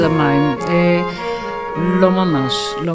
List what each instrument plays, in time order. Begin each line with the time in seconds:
0.00 double bass A#3, saxophone F4, flute A#4, oboe C#5
0.55 double bass F3, saxophone G#4, flute C#5, oboe F5
0.84 flute C5
1.15 double bass A#3, saxophone A#4, flute C#5
1.41 double bass G#3
1.74 double bass G3, oboe D#5
2.28 double bass G#3, saxophone G#4